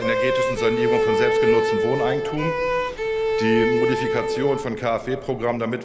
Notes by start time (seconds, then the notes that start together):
0.00 C5
0.55 A4
2.37 B4
2.97 A4